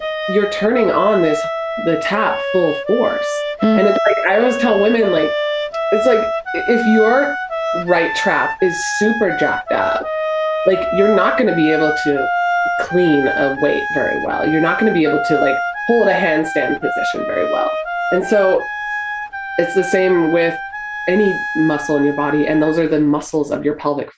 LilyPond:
\new Staff \with { instrumentName = "clarinet" } { \time 4/4 \tempo 4 = 84 dis''4 e''2 cis''4 | d''4 e''4 cis''4 d''4 | e''4 fis''4. e''8 a''4 | gis''4 fis''8 e''8 dis''4 e''4 |
fis''4 f''4 g''4 gis''4 | g''4 f''4 gis''4 g''8 f''8 | dis''4 f''8 g''8 gis''4 g''4~ | g''4 gis''2. | }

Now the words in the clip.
you're turning on this the tap full force. Mm. And it's like I always tell women, like, it's like if your right trap is super jacked up, like you're not going to be able to clean a weight very well. You're not going to be able to like hold a handstand position very well. And so it's the same with any muscle in your body. And those are the muscles of your pelvic